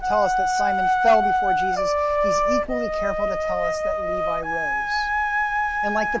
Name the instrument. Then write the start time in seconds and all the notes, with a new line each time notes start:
flute
0.00 F#5
1.76 D5
2.67 D#5
4.42 G#5